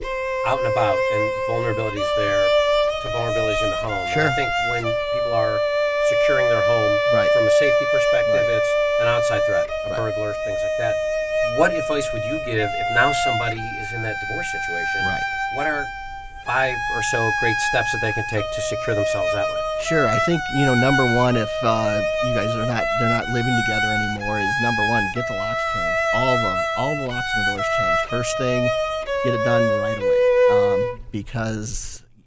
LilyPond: \new Staff \with { instrumentName = "violin" } { \time 4/4 \tempo 4 = 62 c''2 d''4 dis''4 | f''4 d''2.~ | d''2 dis''2~ | dis''4 f''4 g''2~ |
g''4 gis''2 dis''4~ | dis''8 e''8 fis''4 dis''4. e''8 | fis''4 gis''4 e''2 | fis''8 e''8 dis''4 cis''4 b'4 | }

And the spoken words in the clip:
out and about and vulnerabilities there to vulnerabilities in the home. And I think when people are securing their home Right. from a safety perspective, Right. it's an outside threat, a Right. burglar, things like that. What advice would you give if now somebody is in that divorce situation? Right. What are five or so great steps that they can take to secure themselves that way? Sure, I think you know number one, if uh, you guys are not they're not living together anymore, is number one get the locks changed. All the all the locks on the doors changed. First thing, get it done right away um, because